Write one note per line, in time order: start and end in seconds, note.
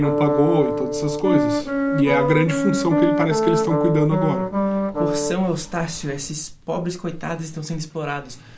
0.00 1.21 D3
1.21 1.63 D4
1.65 2.04 C#4
2.04 2.45 B3
2.45 2.86 C#4
2.89 3.29 D4
3.29 3.66 A3
3.66 4.07 D3
4.10 4.51 F#3
4.51 4.92 G3
4.93 5.34 D3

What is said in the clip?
não pagou e todas essas coisas. E é a grande função que ele parece que eles estão cuidando agora. Por São Eustácio, esses pobres coitados estão sendo explorados.